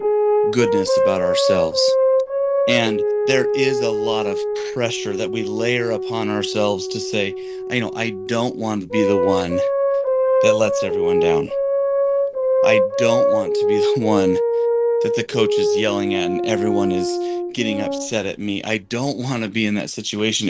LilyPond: \new Staff \with { instrumentName = "horn" } { \time 4/4 \tempo 4 = 106 gis'4 ais'8 c''8 cis''4 c''4 | cis''4 gis'2.~ | gis'8 fis'2.~ fis'8~ | fis'2.~ fis'8. b'16~ |
b'8. cis''4 c''4 cis''8 gis'8.~ | gis'16 cis''4. c''4 cis''4 gis'16~ | gis'8. ais'2~ ais'16 gis'4 | f'2. cis'4 | }